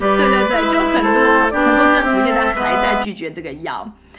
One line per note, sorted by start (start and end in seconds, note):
0.00 0.50 G3
0.00 0.49 G4
0.00 1.01 B4
0.00 0.49 D5
0.49 1.01 G#3
0.49 1.52 E4
0.49 1.00 E5
1.01 1.53 A3
1.01 1.52 A4
1.01 1.49 C5
1.49 2.02 B3
1.49 2.03 D4
1.49 2.28 G4
1.49 2.00 D5
2.02 2.53 C4
2.02 2.54 C4
2.02 3.05 E5
2.28 2.54 A4
2.54 3.05 G#3
2.54 3.05 B3
2.54 3.05 B4